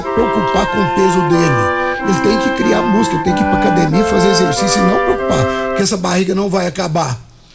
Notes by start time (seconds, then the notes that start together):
0.00 E4 G4 C5 A#5
0.65 F4 A5
1.29 B3 D5 G5
1.97 C4 E4 C5
2.59 F3 F4 A5
2.92 E4
3.24 G3 D4 B4 G5
3.90 A3 A4 C5 F5
4.54 B3 G4 D5
5.18 C4 C5 E5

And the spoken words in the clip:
preocupar com o peso dele. Ele tem que criar músculo, ele tem que ir para academia fazer exercício e não preocupar, que essa barriga não vai acabar.